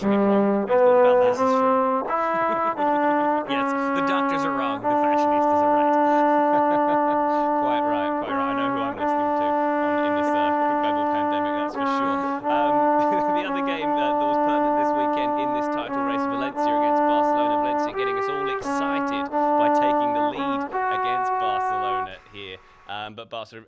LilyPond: \new Staff \with { instrumentName = "trombone" } { \time 4/4 \tempo 4 = 87 g4 b4 c'4 e'4 | d'4 cis'2 d'4~ | d'1 | cis'4 d'2.~ |
d'4 cis'4 d'4. cis'8 | d'2. cis'4 | d'2 g'4 cis'4 | d'4. cis'8 fis'2 | }